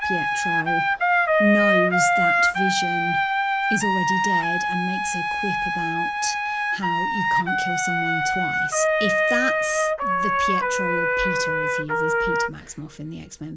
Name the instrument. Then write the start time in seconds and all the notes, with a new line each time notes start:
trumpet
0.00 G#5
0.65 G5
0.99 F5
1.27 D#5
1.91 F5
2.54 G5
3.80 A#5
4.42 G#5
6.81 A#5
7.46 F#5
8.71 D#5
9.98 C#5
10.60 B4
11.89 A#4